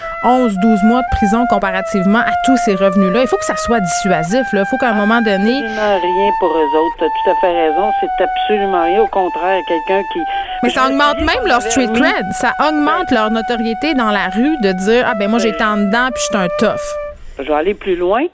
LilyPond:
\new Staff \with { instrumentName = "flute" } { \time 4/4 \tempo 4 = 112 e''4 f''4 g''8 f''8 e''4 | f''4 d''4 dis''4 f''4 | g''2. a''4 | ais''4 a''4 g''4 fis''4 |
g''4 a''2 g''8 fis''8 | e''4 fis''2.~ | fis''1 | e''2 d''2 | }